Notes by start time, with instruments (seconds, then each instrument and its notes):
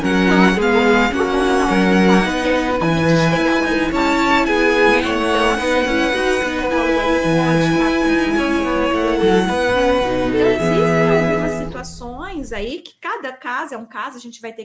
0.00 cello F#3, viola C#4, violin A#4 F#5
0.55 cello G#3, viola B3, violin G#4 F5
1.10 cello A#3, viola C#4, violin F#4 F#5
1.69 cello F#3, violin A#4
2.21 cello B3, viola D#4, violin B4
2.80 cello E3, viola E4, violin G#5
3.36 cello E4
3.63 cello D#4
3.91 cello C#4, violin C#5 A5
4.45 cello B3, violin G#4 G#5
5.01 cello A3, violin C#5 F#5
5.56 cello B3, viola D#4, violin B4
5.85 cello C#4, viola E4
6.12 cello D#4, viola F#4
6.43 cello B3, viola D#4
6.69 viola E4, cello E4, violin G#5
7.24 cello E3
7.75 cello E4
8.07 cello D#4
8.36 cello C#4, violin C#5
8.63 cello B3
8.92 cello A3, violin F#5
9.17 cello F#3, violin A4
9.48 cello B3, violin B4
9.73 viola C#4
10.01 cello B2, viola D#4
10.31 violin A4
10.43 violin E5
10.58 cello E3, viola B3, violin G#4